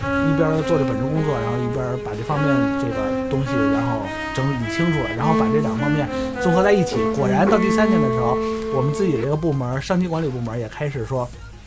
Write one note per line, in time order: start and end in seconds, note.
0.01 0.58 C#4
0.58 1.15 C4
1.15 2.30 G#3
2.34 2.90 C#4
2.90 3.45 C4
3.45 4.03 C#4
4.04 4.61 D#4
4.61 5.18 E4
5.19 5.77 A3
5.78 6.07 D4
6.07 6.34 C4
6.34 6.92 B3
6.94 7.17 A3
7.17 7.46 G3
7.49 9.22 A3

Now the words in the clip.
一边做着本职工作，然后一边把这方面这个东西，然后整理清楚了，然后把这两方面综合在一起。果然到第三年的时候，我们自己这个部门上级管理部门也开始说。